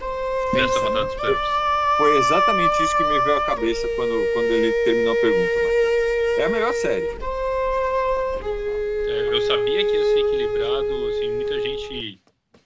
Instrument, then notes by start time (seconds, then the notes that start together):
viola
0.00 C5
1.18 D5
3.57 A#4
7.21 C5
8.41 G#4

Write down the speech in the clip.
Pensa, dessa rodada né? dos playoffs. Foi exatamente isso que me veio à cabeça quando, quando ele terminou a pergunta, Marta. É a melhor série. É, Eu sabia que ia ser equilibrado, assim, muita gente